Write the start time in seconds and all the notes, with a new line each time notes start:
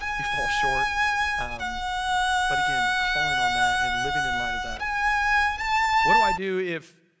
0.00 G#5
1.59 F#5
4.79 G#5
5.57 A5